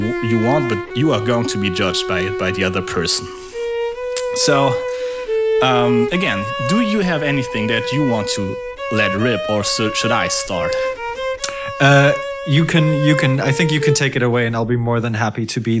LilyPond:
\new Staff \with { instrumentName = "violin" } { \time 4/4 \tempo 4 = 137 f'2 fis'2~ | fis'1 | ais'4 b'2. | a'4 gis'4 cis''2 |
b'1 | cis''4 dis''4 cis''2 | c''4 ais'8 c''8 cis''2~ | cis''4 c''4. ais'4 a'8 | }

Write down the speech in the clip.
you want, but you are going to be judged by it by the other person. So, um, again, do you have anything that you want to let rip, or so, should I start? Uh, you can, you can. I think you can take it away, and I'll be more than happy to be